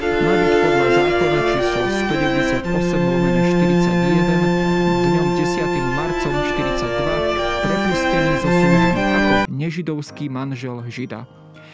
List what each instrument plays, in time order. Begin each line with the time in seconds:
0.00 cello D4, viola F4, violin A4 F5
0.78 cello C4
1.06 cello A#3, violin D5
1.31 cello A3
1.57 cello A#3, violin G5
1.84 cello G3
2.10 cello C4, viola E4, violin C5
2.63 cello F3, viola F4, violin A5
5.79 cello F4
6.05 cello E4
6.30 cello D4, violin D5
6.58 cello C4
6.81 cello A#3
7.09 cello A3
7.36 cello A#3, violin G5
7.62 cello G3
7.90 cello C4, viola E4, violin C5
8.41 cello F3, viola F4, violin A5
8.70 viola E4
8.94 cello G3, viola D4, violin G5
9.23 violin B4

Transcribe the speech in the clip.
má byť podľa zákona číslo 198 lomene 41 dňom 10. marcom 42 prepustený zo služby ako nežidovský manžel Žida.